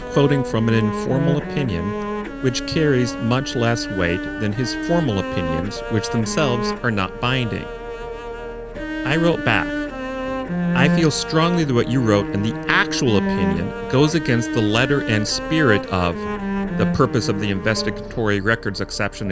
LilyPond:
\new Staff \with { instrumentName = "cello" } { \time 4/4 \tempo 4 = 106 b4 gis4 e8 fis8 gis4 | cis'2 d'2 | dis'4 c'4 ais4 gis4 | ais2.~ ais8 dis'8~ |
dis'8 d'4 c'4 f4 ais8~ | ais8 dis2~ dis8 g4 | ais4 dis'4 d'4 c'4 | ais8 gis8 g8 f8 dis4 gis4 | }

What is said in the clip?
quoting from an informal opinion, which carries much less weight than his formal opinions, which themselves are not binding. I wrote back, I feel strongly that what you wrote in the actual opinion goes against the letter and spirit of the purpose of the investigatory records exception